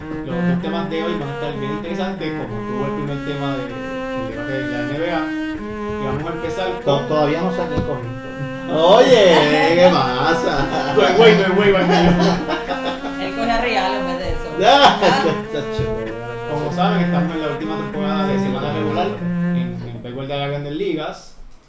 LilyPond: \new Staff \with { instrumentName = "cello" } { \time 4/4 \tempo 4 = 97 dis8 f8 g8 gis8 ais8 gis8 g8 dis8 | gis4 cis'4 c'4 d'4 | dis'4 gis4 ais4 b4~ | b4 c'2. |
b4 c'4 f8 g8 f4 | ais8 c'8 cis'4 c'4 ais4 | gis4 a4 ais4 f4 | ais8 gis8 g4 gis4 f4 | }